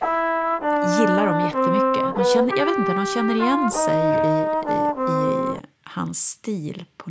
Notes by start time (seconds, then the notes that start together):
0.02 E4
0.61 D4
1.53 C4
2.16 B3
2.50 G4
3.40 F4
3.74 D#4
4.65 D4
4.95 C4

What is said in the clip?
gillar dem jättemycket. De känner, jag vet inte, de känner igen sig i, i, i hans stil på